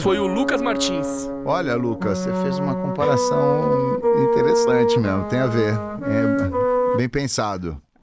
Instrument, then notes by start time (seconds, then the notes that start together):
bassoon
0.00 C#3
2.00 F#3
2.98 B3
4.01 A#3
5.01 G#3
5.99 C#4
6.50 B3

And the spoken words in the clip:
Foi o Lucas Martins. Olha, Lucas, você fez uma comparação interessante mesmo, tem a ver. É bem pensado.